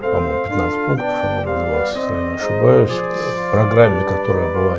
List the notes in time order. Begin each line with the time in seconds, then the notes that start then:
0.00 A3 C4 C5 F5
0.48 D4 F4 A4
0.96 B3 D4 D5 G5
1.43 G3 C4 F5
1.70 B3
1.93 C4 D#5
2.38 G#3 D#4 C5
2.87 F3 G#4 D5
3.36 F4
3.80 G3 D4 B4
4.31 D#4
4.53 F4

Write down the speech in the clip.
по-моему, 15 пунктов она называлась, если я не ошибаюсь, программе, которая была